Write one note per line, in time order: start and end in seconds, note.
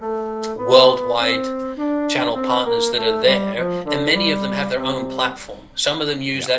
0.00 0.56 A3
0.56 1.16 B3
1.19 1.76 C4
1.76 2.33 D4
2.33 2.63 C4
2.64 2.94 A#3
2.95 3.25 A3
3.25 3.55 G3
3.57 3.84 F3
3.84 4.13 D3
4.13 4.73 G3
4.74 5.33 C3